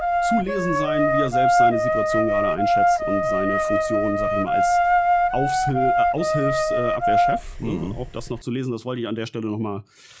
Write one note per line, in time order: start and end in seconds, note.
0.00 0.42 F5
0.46 0.85 C#5
0.85 1.28 D#5
1.31 1.71 F5
1.71 2.55 D#5
2.56 2.98 F5
2.98 4.45 D#5
4.45 5.29 F5
5.29 5.71 F#5
5.73 6.15 F5
6.17 6.99 D#5
6.99 7.41 F5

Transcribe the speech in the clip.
zu lesen sein, wie er selbst seine Situation gerade einschätzt und seine Funktion, sag ich mal, als Aufshil äh, Aushilfsabwehrchef. Äh, mhm. Auch das noch zu lesen, das wollte ich an der Stelle nochmal